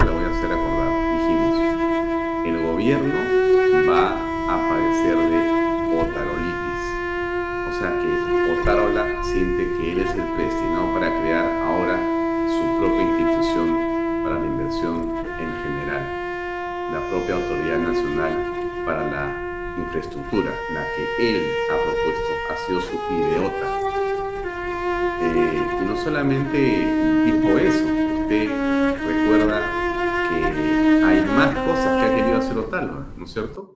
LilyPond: \new Staff \with { instrumentName = "cello" } { \time 4/4 \tempo 4 = 59 e'2. fis'4 | e'2 f'2~ | f'2 e'2~ | e'2. f'4~ |
f'1 | ais'2~ ais'8 gis'8 g'4 | f'2 dis'2 | cis'8 dis'8 f'4 dis'8. cis'16 c'4 | }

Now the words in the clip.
Le voy a hacer acordar. Dijimos, el gobierno va a padecer de otarolitis. O sea que Otarola siente que él es el predestinado para crear ahora su propia institución para la inversión en general, la propia Autoridad Nacional para la Infraestructura, la que él ha propuesto, ha sido su ideota. Eh, y no solamente dijo eso, usted recuerda que hay más cosas que ha querido hacer Otalva, ¿no es cierto?